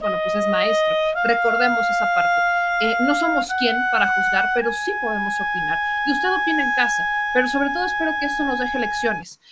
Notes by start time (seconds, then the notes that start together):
0.00 D#5
1.14 F5
3.48 F#5
4.60 G#5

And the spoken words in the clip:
bueno, pues es maestro. Recordemos esa parte. Eh, no somos quien para juzgar, pero sí podemos opinar. Y usted opina en casa, pero sobre todo espero que esto nos deje lecciones.